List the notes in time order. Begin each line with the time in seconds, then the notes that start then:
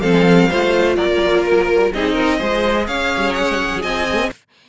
0.00 F3 C4 A4 F5
0.48 A3 F4 C5
0.96 A#3 A#4 D5
1.45 A#4
1.93 C4 D#4 G#4 D#5
2.13 A#4
2.38 G#3 G#4 C5
2.87 C#4 C#5 F5
3.33 F#5
3.82 C4 D#5 G#5